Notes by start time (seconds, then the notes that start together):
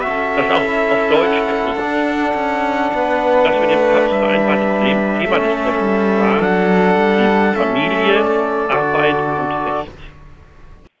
0.00 F#4 E5
0.06 C#4 A4
0.62 E4
1.21 F#5
1.75 D4
2.34 C#4
2.94 B3 B4
3.53 A3
4.10 G3 E5
5.23 A3 C#4 A4
5.80 G3
6.39 F#3 D4 F#5
6.95 G3
7.53 A3 C#4 E5
8.14 D5
8.69 D3 F#4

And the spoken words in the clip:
das auch auf Deutsch erhältlich war. Das mit dem Papst vereinbarte Thema des Treffens war die Familie, Arbeit und Fest.